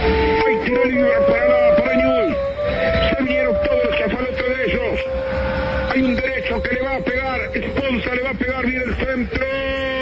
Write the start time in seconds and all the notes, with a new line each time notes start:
0.00 A4
0.67 B4
0.93 C#5
1.39 D5
1.85 E5
2.31 C#5
2.55 D5
2.75 E5
3.24 D5
4.16 C5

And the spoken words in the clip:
Libre para, la, para Newell. Se vinieron todos los chafalotes de ellos. Hay un derecho que le va a pegar. Esponza le va a pegar bien el centro.